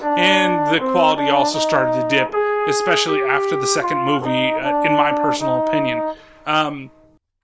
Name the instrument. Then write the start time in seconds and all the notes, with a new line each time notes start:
trombone
0.00 D4
0.78 C4
1.15 D4
1.52 D#4
2.32 G#4
3.07 G4
3.81 F4
4.24 D#4
4.62 D4
5.39 D#4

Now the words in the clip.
and the quality also started to dip especially after the second movie, uh, in my personal opinion. Um,